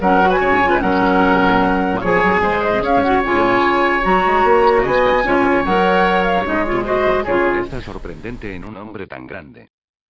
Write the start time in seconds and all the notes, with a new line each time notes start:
0.00 F#3 C#4 A#4 F#5
0.21 F#4
0.29 B4 G#5
0.39 C#3 C#5
0.64 F4 B4
0.80 F#3 C#4 A#4 F#5
2.00 F3 G#4 C#5 G#5
2.23 F#3
2.40 G#3 C5
2.64 D#5
2.82 C#4 C#5 F5
3.02 F#4 F#5
3.24 C#3 F4 G#5
4.01 F#3 F#4 A#5
4.26 G#3
4.44 A#3
4.82 B3 D#5 G#5
5.23 C#4 F4 C#5
5.64 F#3 A#4 F#5
6.23 F5
6.44 G#3 D#4 D#5
6.65 F4 C#5
6.84 F#4 C5 D#5
7.23 C#3 F4 G#4 C#5